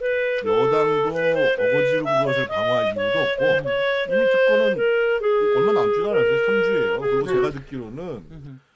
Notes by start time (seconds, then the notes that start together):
0.00 B4
0.44 A4
1.13 B4
1.35 C5
1.57 B4
2.04 E5
2.25 C#5
2.48 D#5
2.95 C#5
3.38 C5
3.64 C#5
4.08 C5
4.76 A#4
5.20 G#4
6.10 A#4
6.99 G#4
7.25 F#4